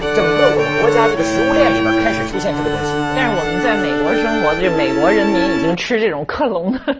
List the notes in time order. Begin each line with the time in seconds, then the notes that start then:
0.00 D3 A4 D5 F#5
0.57 C#5 G5
0.87 F#5
1.14 A2 E4 G5
2.31 D3 D4 A4 F#5
3.44 D4
4.04 G5
4.60 C#4 E4 A5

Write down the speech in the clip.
整个我们国家这个食物链里边开始出现这个东西。但是我们在美国生活的这美国人民已经吃这种克隆的